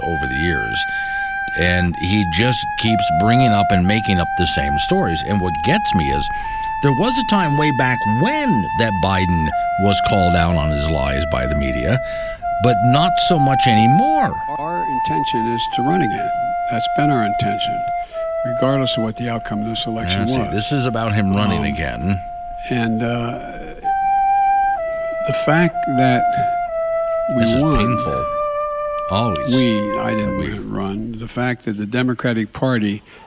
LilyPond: \new Staff \with { instrumentName = "flute" } { \time 4/4 \tempo 4 = 63 g''2 gis''4 f''4 | g''4. gis''4~ gis''16 a''4~ a''16~ | a''2 f''4 e''4~ | e''4 f''4 g''4 a''4~ |
a''8 g''8 f''2 e''4 | f''1~ | f''4 g''4 e''4 f''4 | e''4 d''2 c''4 | }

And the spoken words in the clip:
over the years and he just keeps bringing up and making up the same stories. And what gets me is there was a time way back when that Biden was called out on his lies by the media, but not so much anymore. Our intention is to run again. That's been our intention, regardless of what the outcome of this election yeah, was. this is about him running um, again. And uh, the fact that we this won. painful. Always. We, I didn't we, run. The fact that the Democratic Party